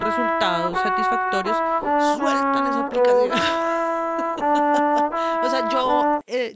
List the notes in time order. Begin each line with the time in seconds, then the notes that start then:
0.00 E4
0.74 F#4
1.45 E4
1.84 D4
2.18 C#4
2.92 B3
3.29 E4
4.40 D4
5.11 E4
5.87 D4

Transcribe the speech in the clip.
resultados satisfactorios, sueltan esa aplicación. o sea, yo, eh,